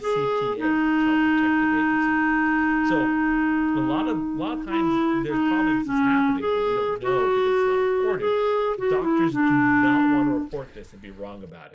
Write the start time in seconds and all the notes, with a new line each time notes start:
0.00 G#4
0.57 D#4
4.67 E4
5.26 D#4
5.84 C#4
6.39 G#4
7.02 F#4
8.18 G#4
8.77 F#4
9.01 E4
9.31 D4